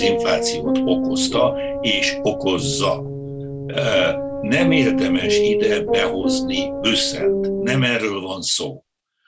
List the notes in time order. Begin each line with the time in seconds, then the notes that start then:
0.00 A#3
0.64 C4
1.33 C#4
2.58 C#3
3.95 C#4
4.56 C4
5.21 G#3
5.87 A#3
6.22 C4
6.55 C#4
7.19 G3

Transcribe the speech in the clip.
inflációt okozta és okozza. Nem érdemes ide behozni Brüsszelt. Nem erről van szó.